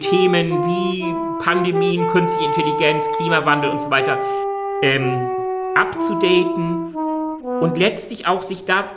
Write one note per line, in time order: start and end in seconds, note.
0.00 0.45 G4
0.45 0.94 F4
0.96 1.46 E4
1.46 1.69 F4
1.69 1.94 G4
1.95 3.43 A4
3.43 3.92 D4
3.93 4.92 G4
4.96 5.91 F#4
5.91 6.91 E4
6.91 7.40 D#4
7.40 7.90 B3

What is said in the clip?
Themen wie Pandemien, künstliche Intelligenz, Klimawandel und so weiter ähm, abzudaten und letztlich auch sich da,